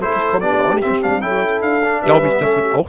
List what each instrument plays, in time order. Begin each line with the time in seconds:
0.00 tuba A3, trombone E4, horn A4, trumpet C5
0.40 tuba B3, trombone D4, horn G4, trumpet D5
0.81 trombone C4, tuba C4, trumpet E5
1.02 trombone D4, trumpet F5
1.21 tuba C#4, trombone E4, horn A4, trumpet G5
1.61 tuba D4, trumpet F5
1.84 trombone D4
2.01 tuba G3, horn B4, trumpet E5
2.21 trombone C#4
2.30 trombone B3
2.40 tuba A3, trombone C#4, horn A4
2.61 horn G4